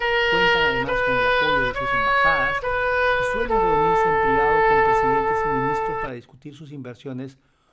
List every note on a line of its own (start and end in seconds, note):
0.00 0.85 A#4
0.87 1.74 B4
1.74 2.61 C#5
2.62 3.49 B4
3.49 6.09 A4